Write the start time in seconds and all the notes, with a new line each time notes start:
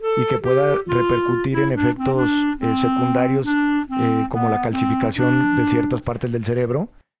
0.00 A4
0.41 G4
0.85 F4
1.50 E4
1.72 D4
1.96 C4
2.14 D4
2.58 C4
3.42 D4
3.87 C4
4.31 B3
4.69 C4
5.15 D4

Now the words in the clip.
y que pueda repercutir en efectos eh, secundarios eh, como la calcificación de ciertas partes del cerebro,